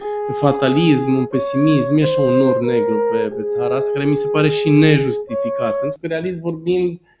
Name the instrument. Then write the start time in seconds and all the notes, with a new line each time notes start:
horn
0.00 G#4
1.31 C#5
2.00 C5
2.62 A#4
3.30 G#4
5.27 C#5